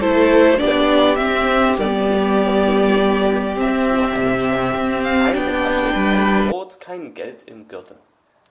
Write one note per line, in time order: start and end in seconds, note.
0.00 0.59 A3
0.00 0.57 E4
0.00 0.59 A4
0.00 0.58 C5
0.57 1.17 B3
0.57 1.16 D4
0.57 5.93 G4
0.57 1.15 D5
1.15 1.76 C4
1.15 1.77 C4
1.15 1.75 E5
1.78 3.56 G3
1.78 3.56 B3
1.78 3.58 D5
3.56 4.15 C4
3.56 5.33 C4
3.56 5.03 E5
4.15 4.74 C3
4.74 5.33 C4
5.03 5.33 F5
5.33 5.94 B3
5.33 6.51 D4
5.33 6.52 G5
5.93 6.52 G3
5.93 6.52 B4